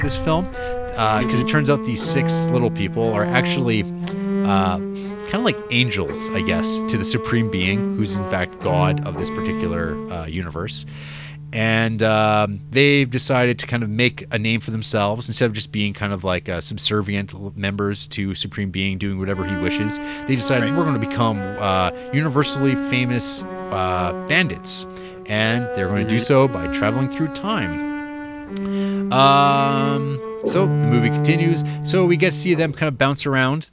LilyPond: \new Staff \with { instrumentName = "double bass" } { \time 4/4 \tempo 4 = 59 c'8 b8 a4 e4 f4 | g4 gis4 a4. g8 | fis8 d8 a4 d2~ | d1~ |
d2. d'4 | cis'4 b4 cis'4 fis4~ | fis4 b4 cis'4 d'4 | g4 a4 d2 | }